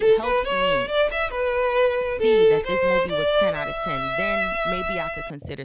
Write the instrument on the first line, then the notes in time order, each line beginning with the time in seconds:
violin
0.00 A4
0.22 B4
0.44 C#5
0.87 D5
1.11 E5
1.30 B4
2.19 A4
2.64 C5
3.09 D5
3.54 E5